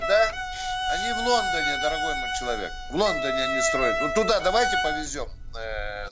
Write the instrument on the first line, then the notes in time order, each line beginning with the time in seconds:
violin
0.00 E5
0.32 F#5
3.04 E5
4.39 F#5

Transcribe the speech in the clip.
да? Они в Лондоне, дорогой мой человек. В Лондоне они строят. Вот туда давайте повезем. э,